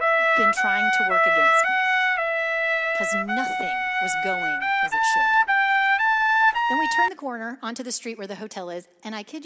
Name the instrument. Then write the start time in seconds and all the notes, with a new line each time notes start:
trumpet
0.00 E5
0.56 F#5
1.10 E5
1.64 F#5
2.17 E5
3.27 F#5
4.61 G5
4.91 A5
5.47 G5
5.99 A5
6.54 A#5